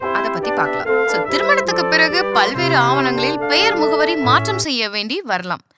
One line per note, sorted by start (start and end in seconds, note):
0.00 0.41 C4
0.00 0.43 E4
0.00 0.85 G4
0.00 0.41 C5
0.41 0.83 B3
0.41 0.85 D4
0.41 0.63 D5
0.64 0.85 E5
0.85 1.27 A3
0.85 1.07 C4
0.85 1.05 A4
0.85 1.25 F5
1.05 1.29 D4
1.05 1.26 B4
1.25 1.65 G3
1.25 1.68 E4
1.25 2.11 C5
1.25 1.67 E5
1.65 2.07 F3
1.65 2.11 A4
1.65 2.53 D5
2.09 2.51 G3
2.09 2.32 G4
2.09 2.53 B4
2.32 2.53 F4
2.53 2.97 C3
2.53 3.14 E4
2.53 3.37 G4
2.53 3.37 C5
2.97 3.17 C4
3.14 3.37 A#3
3.14 4.20 D4
3.37 3.58 A3
3.37 4.44 A4
3.37 3.79 F5
3.61 3.77 G3
3.77 4.20 A3
3.77 4.64 E5
4.23 4.65 A2
4.23 4.65 C#4
4.44 4.65 G4